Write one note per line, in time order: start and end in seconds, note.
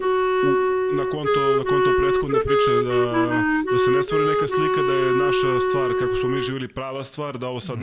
0.00 1.18 F#4
1.22 1.62 G#4
1.62 2.23 F#4
2.28 2.33 G#4
2.28 2.43 A4
2.44 2.85 G#4
2.86 3.06 F#4
3.10 3.27 E4
3.27 3.63 D#4
3.63 4.04 F#4
4.07 4.47 G#4
4.48 6.52 F#4